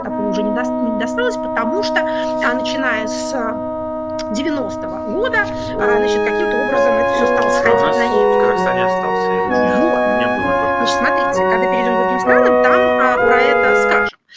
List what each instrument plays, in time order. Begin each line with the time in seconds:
0.00 tuba B3, trombone D#4, horn B4, trumpet F#5
5.76 tuba G#3, trumpet G#5
6.68 tuba C#4, trombone F4, horn C#5
7.17 tuba B3
7.63 tuba A#3, trombone F#4, trumpet A#5
8.09 tuba G#3, horn B4
8.55 tuba F#3, horn C#5
9.03 horn A#4
9.47 tuba B3, horn D#5, trumpet G#5
10.40 tuba C#4, trombone F4, horn C#5
11.33 tuba F#3, trombone F#4, trumpet A#5
12.24 tuba B3, horn B4, trumpet D#5
13.17 tuba A#3, trombone G#4, trumpet F5
13.62 tuba G#3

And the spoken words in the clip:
такого уже не досталось, потому что, а, начиная с 90-го года, а, значит, каким-то образом это все стало А у сходить нас на нет. в Казахстане остался. и У меня, Вот. у меня был НВП. Значит, смотрите, когда перейдем к другим странам, там а, про это скажем.